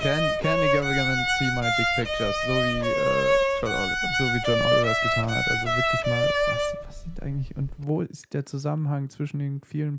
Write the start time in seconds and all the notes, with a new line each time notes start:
0.00 D#5
0.43 C#5
0.82 F#5
1.61 F5
2.05 D#5
2.82 C#5
3.65 F#5
4.44 D5
4.84 E5
5.28 F#5
5.65 E5
6.03 D5